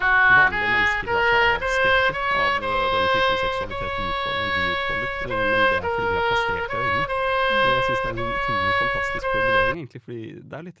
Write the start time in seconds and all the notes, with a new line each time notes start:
0.00 F#4
0.50 G#4
1.06 A#4
1.60 C5
2.12 C#5
2.61 C5
3.70 C#5
5.29 C5
5.82 A#4
6.68 C#5
7.08 C5
8.16 C#5
9.22 C5